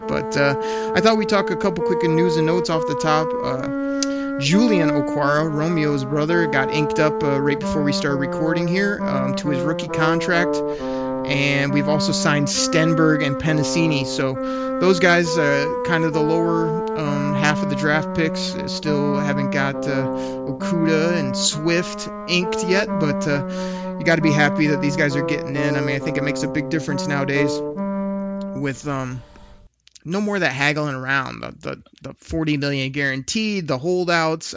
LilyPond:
\new Staff \with { instrumentName = "bassoon" } { \time 4/4 \tempo 4 = 67 a2 ais4 b4 | cis'4 d'4 gis4 a4~ | a8 g8 f4 g8 f8 e8 d8 | c4 g4 c'4 c4 |
c'4 b4 a4 g4 | fis4 g4 c4 g4 | gis4 a8 g8 fis4 g8 fis8 | e8 d8 c4 fis8 d8 g4 | }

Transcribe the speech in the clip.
But uh, I thought we'd talk a couple quick news and notes off the top. Uh, Julian Okwara, Romeo's brother, got inked up uh, right before we started recording here um, to his rookie contract. And we've also signed Stenberg and Penisini. So those guys, uh, kind of the lower um, half of the draft picks, uh, still haven't got uh, Okudah and Swift inked yet. But uh, you got to be happy that these guys are getting in. I mean, I think it makes a big difference nowadays with um, no more that haggling around the, the the 40 million guaranteed, the holdouts.